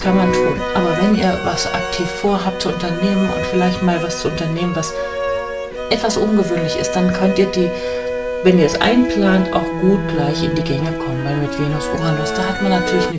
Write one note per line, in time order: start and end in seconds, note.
0.00 0.55 B2
0.00 0.57 D#4
0.00 0.55 F#4
0.00 0.57 B4
0.55 1.15 B3
0.55 8.57 F#4
0.55 1.12 B4
0.55 1.13 D#5
1.13 2.28 A#3
1.13 2.30 C#5
1.13 2.27 F#5
2.27 4.57 B3
2.27 4.57 B4
2.27 4.55 D#5
4.56 5.71 A#3
4.56 5.70 C#5
4.56 5.71 C#5
5.71 8.57 B3
5.71 11.42 B4
5.71 8.57 D#5
8.57 9.71 E4
8.57 12.56 E4
8.57 11.99 G#5
9.71 10.85 E3
10.85 11.14 E4
11.15 11.43 D#4
11.43 11.71 C#4
11.43 12.58 C#5
11.71 11.98 B3
11.98 12.55 A3
11.98 13.12 F#5
12.56 13.12 B3
12.56 13.12 D#4
12.56 12.84 B4
12.84 13.12 A4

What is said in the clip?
kann man tun. Aber wenn ihr was aktiv vorhabt zu unternehmen und vielleicht mal was zu unternehmen, was etwas ungewöhnlich ist, dann könnt ihr die, wenn ihr es einplant, auch gut gleich in die Gänge kommen. Weil mit Venus-Uranus, da hat man natürlich eine